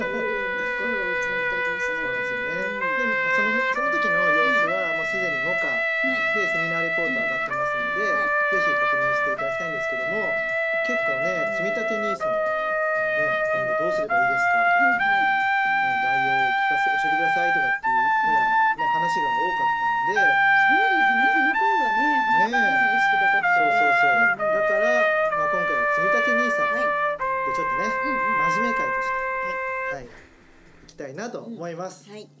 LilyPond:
\new Staff \with { instrumentName = "trumpet" } { \time 4/4 \tempo 4 = 64 b'2. c''4 | d''4 e''2. | d''2 e''2~ | e''4 dis''2 f''4 |
g''2. a''4 | ais''4. g''4. a''4 | g''4 f''4 dis''4 d''4~ | d''4 c''2. | }